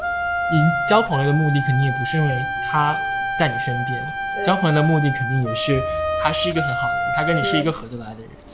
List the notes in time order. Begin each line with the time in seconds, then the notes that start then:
0.00 F5
1.09 G5
5.43 D#5
6.54 F5